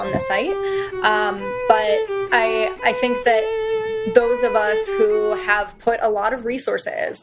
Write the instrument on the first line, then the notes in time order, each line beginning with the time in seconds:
violin
0.00 C5
0.45 G4
0.92 F#4
1.39 B4
1.85 A4
2.07 G4
2.30 F#4
2.78 B4
3.24 A4
4.20 B4
4.64 A4
4.86 G4
5.11 F#4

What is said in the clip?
on the site, um, but I I think that those of us who have put a lot of resources